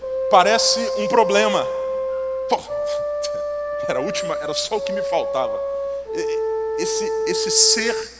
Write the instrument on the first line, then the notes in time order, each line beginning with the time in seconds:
horn
0.00 C5
2.67 D5
4.72 C#5
6.05 A4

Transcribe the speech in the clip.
parece um problema. Pô, era a última, era só o que me faltava. Esse, esse ser